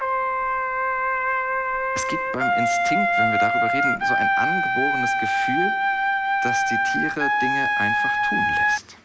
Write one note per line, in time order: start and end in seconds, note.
0.00 2.38 C5
2.38 3.98 F5
3.99 7.18 G5
7.18 8.78 G#5